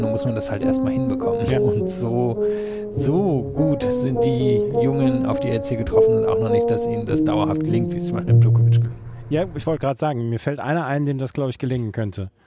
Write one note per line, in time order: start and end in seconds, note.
0.00 0.59 C#4
0.61 1.20 C4
1.21 1.49 A#3
1.49 1.78 G#3
1.78 2.34 F#3
2.34 2.93 G#3
2.96 3.55 C#3
3.56 3.80 C#4
3.80 4.09 B3
4.15 4.39 A#3
4.39 4.68 G#3
4.73 5.00 A#3
5.00 5.29 C4
5.29 5.88 C#4
5.91 6.47 A3
6.47 7.06 A#3
7.09 7.67 D#3
7.67 8.25 F3
8.27 8.86 A#2